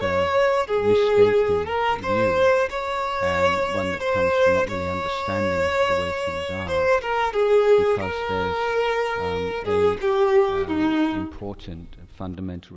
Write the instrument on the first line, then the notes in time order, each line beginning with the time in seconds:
violin
0.00 C#5
0.67 G#4
1.65 A#4
2.02 C5
2.69 C#5
4.00 C5
4.68 C#5
6.68 C5
7.01 A#4
7.32 G#4
8.01 A#4
9.64 G#4
10.01 G4
10.67 D#4